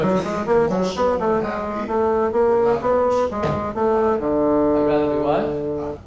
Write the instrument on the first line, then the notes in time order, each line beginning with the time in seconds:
bassoon
0.02 F#3
0.23 G#3
0.45 A#3
0.69 F#3
0.95 B3
1.19 A3
1.42 G#3
1.87 A3
2.32 A#3
2.81 B3
3.30 G#3
3.74 A3
4.19 D3